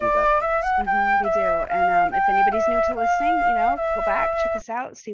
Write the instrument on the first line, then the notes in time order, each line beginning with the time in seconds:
flute
0.00 D5
0.41 E5
0.62 F#5
0.86 G5
1.24 E5
1.68 F5
2.11 G5
2.52 E5
2.95 F5
3.76 E5